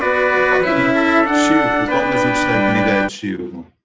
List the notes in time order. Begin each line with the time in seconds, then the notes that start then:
0.00 B3 F#4 B4 D5
0.63 C#4 E4 E5
0.95 A4
1.24 D4 F#5
1.87 B3 B4 G5
2.52 G3